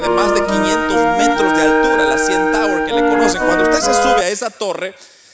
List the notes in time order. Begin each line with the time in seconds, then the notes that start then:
0.00 A#3 F4 A#4 D5
0.24 G#3
0.45 G3 D#4 D#5
0.67 D#3
0.90 A#3 F5
1.14 D4
1.34 D#3 D#4 G5
2.89 A#3 D4 F5
3.11 G#4
3.33 B3 D#4 F#4 D#5
3.55 A#3
3.81 G#3 G#4 B4 F5